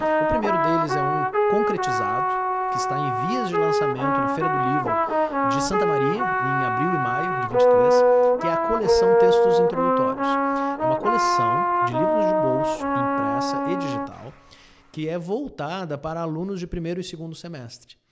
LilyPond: \new Staff \with { instrumentName = "trombone" } { \time 4/4 \tempo 4 = 136 dis'4 e'4 fis'4 gis'4 | fis'1 | gis'4 cis'4 fis'4 e'8 dis'8 | cis'4 gis'4 fis'2~ |
fis'4 b2 e'4 | ais2 c'4 cis'4~ | cis'8 dis'8 f'2 dis'4~ | dis'4 cis'2. | }